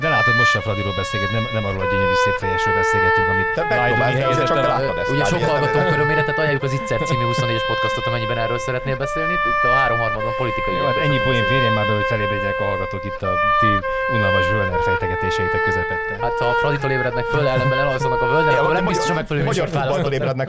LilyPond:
\new Staff \with { instrumentName = "oboe" } { \time 4/4 \tempo 4 = 100 d''4 cis''2 b'4 | a'2 gis'4 e'4 | b'4 a'2 c''4~ | c''2. d''4~ |
d''4 c''2.~ | c''2 d''4 c''4~ | c''8 ais'8 a'2 ais'4 | gis'8 ais'8 c''4 ais'4. a'8 | }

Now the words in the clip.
de látod, most a Fradiról beszélget, nem, nem arról a gyönyörű szép fejesről beszélgetünk, amit Lajdoni helyzettel. Ugye sok hallgatónk körömére, tehát ajánljuk az Itzer című 24-es podcastot, amennyiben erről szeretnél beszélni. Itt a három harmadban politikai Jó, hát ennyi poén férjen már bele, hogy felébredjenek a hallgatók itt a ti unalmas Völner fejtegetéseitek közepette. Hát ha a Fraditól ébrednek föl, ellenben elalszanak a Völner, akkor nem biztos, hogy megfelelő Magyar futballtól ébrednek